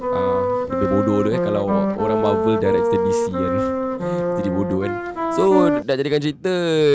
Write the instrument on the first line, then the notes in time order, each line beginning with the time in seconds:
bassoon
0.00 B3
0.68 C4
1.31 F3
1.66 G3
1.96 A3
2.62 A#3
3.32 C4
3.98 F3
4.79 F4
5.15 E4
5.49 D4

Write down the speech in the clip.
uh, Lebih bodoh tu eh Kalau orang Marvel direct cerita DC kan. Jadi bodoh kan. So dah jadikan cerita